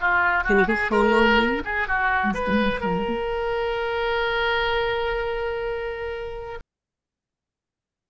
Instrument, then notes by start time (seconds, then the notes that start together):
oboe
0.00 F4
0.44 F#4
0.67 G#4
0.91 A#4
1.64 G#4
1.87 F#4
2.34 B4
2.80 A#4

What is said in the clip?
Can you follow me? Kannst du mir folgen?